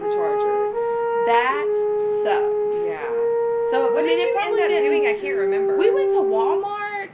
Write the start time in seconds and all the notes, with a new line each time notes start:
0.00 G#4
0.73 A#4
1.49 G#4
2.99 A#4
4.43 G#4
5.18 G4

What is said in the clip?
the charger. That sucked. Yeah. So What I mean, did it you probably end up didn't- doing? I can't remember. we went to Walmart